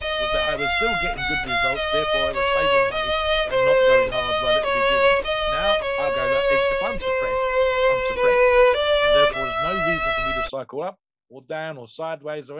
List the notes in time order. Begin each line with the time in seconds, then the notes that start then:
0.01 D#5
0.57 F5
1.17 F#5
1.47 F5
1.75 D#5
2.33 C#5
2.91 D#5
3.50 C5
4.11 D#5
4.63 C#5
5.24 D#5
5.81 C#5
7.00 C5
8.16 B4
8.74 D5
9.32 E5